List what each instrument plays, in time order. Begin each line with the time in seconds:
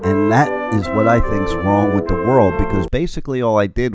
0.00 tuba A3, trombone E4, horn A4, trumpet C5
0.39 tuba B3, trombone D4, horn G4, trumpet D5
0.66 horn F4
0.81 trombone C4, tuba C4, horn E4, trumpet E5
1.22 tuba F#3, horn A4, trumpet D5
1.47 tuba E3
1.64 tuba F#3, trombone B3, horn E4
1.84 tuba G#3
2.04 tuba A3, trombone C4, trumpet C5
2.28 tuba G3
2.47 tuba F3, trombone A3, horn F4
2.68 tuba E3, horn G4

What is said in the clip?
And that is what I think's wrong with the world because basically all I did